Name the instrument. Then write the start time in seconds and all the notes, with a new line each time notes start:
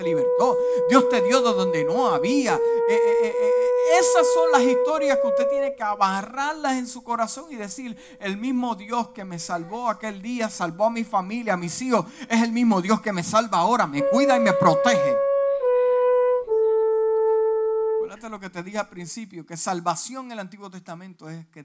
horn
0.00 B4
2.47 A#4
3.29 B4
4.94 C#5
5.76 B4
13.96 C#5
15.60 B4
16.47 A4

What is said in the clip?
libertó, Dios te dio de donde no había. Eh, eh, eh, esas son las historias que usted tiene que abarrarlas en su corazón y decir, el mismo Dios que me salvó aquel día, salvó a mi familia, a mis hijos, es el mismo Dios que me salva ahora, me cuida y me protege. Acuérdate lo que te dije al principio, que salvación en el Antiguo Testamento es que